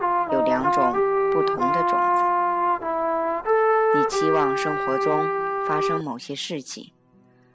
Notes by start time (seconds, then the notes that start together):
0.00 F4
0.28 D#4
0.63 F4
0.93 G4
1.59 F4
2.80 E4
3.45 A4
4.11 G4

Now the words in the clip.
有两种不同的种子。你期望生活中发生某些事情，